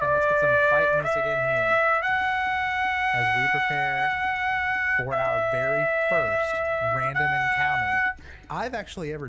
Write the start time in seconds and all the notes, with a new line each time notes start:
0.00 D5
1.04 E5
2.02 F#5
5.10 E5
7.14 F#5